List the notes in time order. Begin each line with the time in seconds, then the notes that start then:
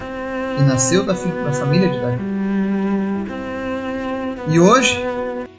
0.00 C4
1.09 B3
2.17 G3
3.28 C4
4.37 B3